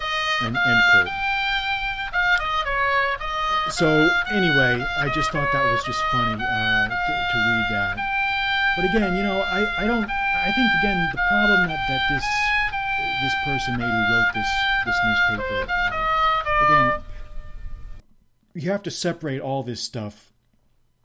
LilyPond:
\new Staff \with { instrumentName = "oboe" } { \time 4/4 \tempo 4 = 113 dis''4 f''4 g''2 | f''8 dis''8 cis''4 dis''4 f''4 | fis''4 f''8 dis''8 cis''4 dis''4 | fis''4 f''2 g''4~ |
g''4 f''2 g''4~ | g''4 f''4 g''4 gis''4 | g''2 f''4 g''4 | f''4 c''8 f''8 dis''4 d''4 | }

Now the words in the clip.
And end quote. So anyway, I just thought that was just funny uh, to, to read that. But again, you know, I, I don't. I think again the problem that, that this this person made who wrote this this newspaper. Uh, again, you have to separate all this stuff